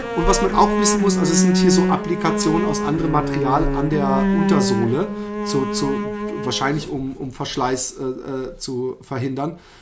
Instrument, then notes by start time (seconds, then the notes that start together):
cello
0.00 A#3
0.51 G#3
1.00 F#3
1.96 G#3
2.94 C#3
3.90 G3
4.87 G#3